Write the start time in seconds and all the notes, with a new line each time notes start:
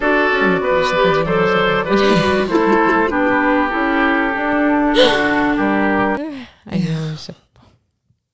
0.00 D4 F#4 A4 D5
0.31 C#4
0.60 B3 B4
0.94 G4
1.25 F#3 A4 C5
1.84 G3 G4 B4
2.18 F#4
2.47 A3 E4 A4 C5
3.07 B3 D4 G4 B4
3.69 C#4 E4 A4
4.34 D4
4.95 D3 F#4
5.56 G3 G4 A#4